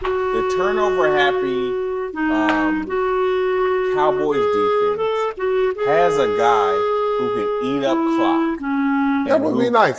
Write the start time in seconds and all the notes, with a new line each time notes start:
0.01 F#4
2.13 D#4
2.86 F#4
4.28 G#4
4.96 A4
5.37 F#4
5.75 G#4
7.86 E4
8.57 C#4